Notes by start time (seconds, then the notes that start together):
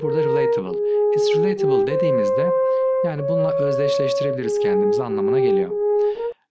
0.00 A#4
0.66 G#4
1.56 G4
1.87 C5
3.16 C#5
4.40 G#4
5.06 G4
5.66 G#4
6.16 A#4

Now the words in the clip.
Burada relatable. It's relatable dediğimizde yani bununla özdeşleştirebiliriz kendimizi anlamına geliyor.